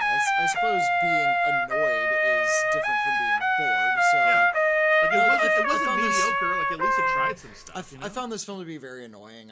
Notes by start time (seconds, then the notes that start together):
0.00 G#5
0.26 G5
0.55 F5
1.70 D#5
2.83 G#5
3.40 F#5
3.96 F5
4.54 D#5
5.10 F5
5.39 D#5
5.64 C#5
6.79 C5